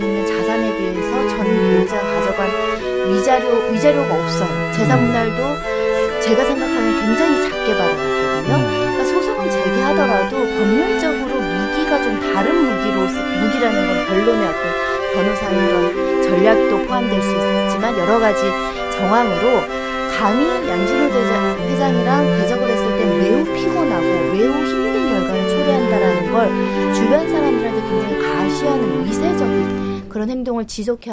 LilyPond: <<
  \new Staff \with { instrumentName = "violin" } { \time 4/4 \tempo 4 = 64 cis''4 b'4 e''4 dis''4 | e''2. a''4 | g''8 a''4. g''4 fis''4 | g''4 e''4 f''4 e''4 |
d''4 c''4 d''4 e''4 | f''4 e''4 f''8 e''8 d''4~ | d''4 c''4 e''4 d''8 c''8 | b'4 a'2 g'4 | }
  \new Staff \with { instrumentName = "violin" } { \time 4/4 a'4 gis'8 a'8 b'8 cis''8 b'4~ | b'2 c''8 d''8 e''4 | d''8 e''8 d''8 c''4 b'8 a'4 | g'2 d''4. c''8~ |
c''8 b'8 g'4 b'4 c''4 | d''4 c''2. | b'4 g'2 a'4~ | a'8 g'4. fis'4 d'4 | }
  \new Staff \with { instrumentName = "viola" } { \time 4/4 e'4. fis'8 gis'4 fis'8 a'8~ | a'8 gis'4. a'4 e'8 fis'8 | g'4 fis'4 g'4 c'4 | d'4. c'4 b8 g'4~ |
g'8 f'8 e'4 g'2~ | g'2 f'8 g'8 a'4 | g'8 f'8 e'4 c'4 a4 | b8 d'8 e'8 a8 d'8 c'8 b4 | }
  \new Staff \with { instrumentName = "cello" } { \time 4/4 a4 gis8 fis8 gis8 a8 b4 | e2 a8 b8 cis'8 d'8 | b8 c'8 d'4 g4 a4 | b4 c'4 d'4 e'8 f'8 |
g'8 g16 g'16 c'4 g4 c'4 | b4 c'8 b8 a8 g8 f4 | g4 c4 c'4 fis4 | g4 c4 d4 g,4 | }
>>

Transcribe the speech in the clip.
있는 자산에 비해서 전 배우자가 가져간 위자료 위자료가 없어요. 재산 음. 분할도 제가 생각하면 굉장히 작게 받아갔거든요. 네. 그러니까 소송을 제기하더라도 법률적으로 무기가 좀 다른 무기로 쓰- 무기라는 건 변론의 어떤 변호사의 그런 전략도 포함될 수있 지만 여러 가지 정황으로 감히 양진호 대자, 회장이랑 대적을 했을 때 매우 피곤하고 매우 힘든 결과를 초래한다라는 걸 주변 사람들한테 굉장히 가시하는 위세적인 그런 행동을 지속해